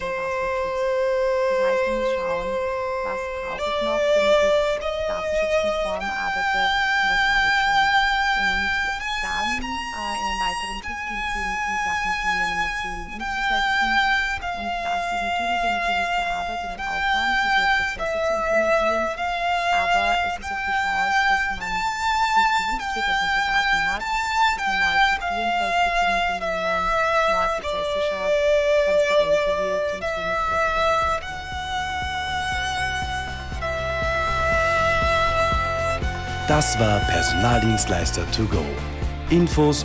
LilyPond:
\new Staff \with { instrumentName = "violin" } { \time 4/4 \tempo 4 = 50 c''2. d''4 | dis''4 g''2~ g''8 gis''8 | ais''4 gis''2 g''4 | f''2 g''4 e''4 |
f''4 g''4 a''4 g''4 | a''8 g''8 f''4 e''4 d''4~ | d''4 e''4 fis''2 | e''2 fis''2 | }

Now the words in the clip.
einem Passwort schützt. Das heißt, man muss schauen, was brauche ich noch, damit ich datenschutzkonform arbeite und was habe ich schon. Und dann äh, in einem weiteren Schritt gilt es eben, die Sachen, die einem noch fehlen, umzusetzen. Und das ist natürlich eine gewisse Arbeit und ein Aufwand, diese Prozesse zu implementieren. Aber es ist auch die Chance, dass man sich bewusst wird, was man für Daten hat, dass man neue Strukturen festlegt im Unternehmen, neue Prozesse schafft, transparenter wird und somit vielleicht auch effizienter. Das war Personaldienstleister to go. Infos,